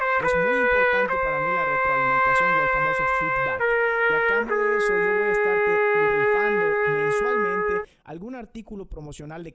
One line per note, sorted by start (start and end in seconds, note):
0.00 0.22 C5
0.23 1.08 B4
1.09 3.60 C5
3.60 4.44 A#4
4.49 7.85 G#4